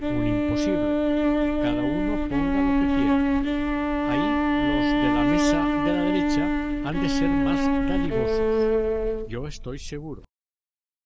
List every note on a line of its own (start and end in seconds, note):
0.00 2.31 D4
2.31 3.44 C#4
3.44 6.90 D4
6.93 8.08 C#4
8.09 9.25 A3